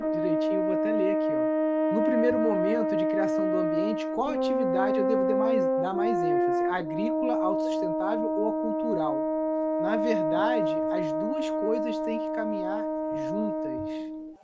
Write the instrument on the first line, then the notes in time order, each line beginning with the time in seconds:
horn
0.00 D#4
4.25 C4
5.90 F4
6.78 D#4